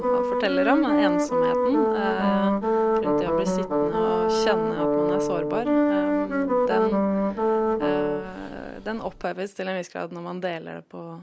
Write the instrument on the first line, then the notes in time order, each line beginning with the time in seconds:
bassoon
0.00 B3
0.43 C#4
0.86 D4
1.28 B3
1.71 A3
2.18 G3
2.60 A3
3.03 D3
3.25 E3
3.44 F#3
3.69 D3
3.91 A3
4.74 D3
5.64 D4
6.28 C#4
6.46 B3
6.68 A3
6.90 G3
7.36 A3
7.78 D3